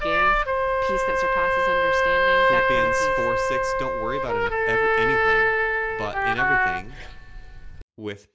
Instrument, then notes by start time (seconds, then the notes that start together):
oboe
0.00 D5
0.46 C5
4.28 A#4
4.50 A4
6.13 G4
6.36 F#4